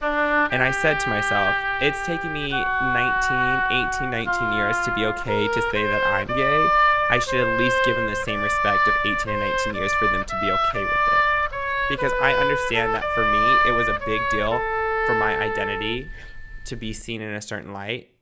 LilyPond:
\new Staff \with { instrumentName = "oboe" } { \time 4/4 \tempo 4 = 120 d'4 g'2.~ | g'4 fis'2.~ | fis'8 f'2 ais'4 c''8~ | c''8 d''2 c''4.~ |
c''8 d''2 c''4 d''8~ | d''8 e''4 d''4. cis''4 | b'4. a'8 d''2 | cis''4 a'2. | }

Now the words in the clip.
And I said to myself, it's taken me 19, 18, 19 years to be okay to say that I'm gay. I should at least give them the same respect of 18 and 19 years for them to be okay with it. Because I understand that for me, it was a big deal for my identity to be seen in a certain light.